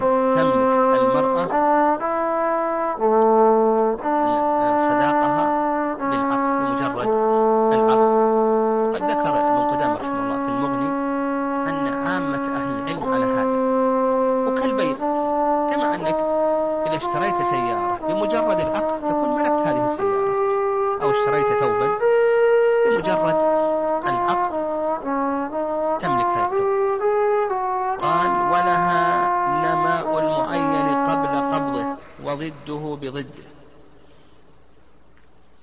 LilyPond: \new Staff \with { instrumentName = "trombone" } { \time 4/4 \tempo 4 = 60 c'4. d'8 e'4 a4 | d'2 cis'4 a4~ | a4 d'4 cis'2~ | cis'4 c'2 d'4 |
dis'4 f'4 dis'4 d'4 | g'4 gis'4 ais'4 dis'4 | f'8 dis'8 cis'8 dis'8 f'8 g'8 gis'8 fis'8 | f'2 dis'8 cis'4. | }